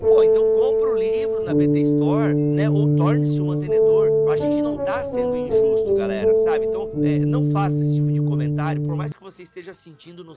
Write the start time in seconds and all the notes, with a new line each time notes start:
0.01 A3
1.47 D3
3.66 A3
4.39 D4
4.75 C#4
5.12 B3
5.49 A3
5.85 G3
6.21 A3
6.93 D3